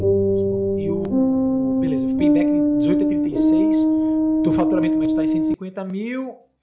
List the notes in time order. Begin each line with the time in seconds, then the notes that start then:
0.00 G3
1.10 C4
2.18 D4
3.34 D#4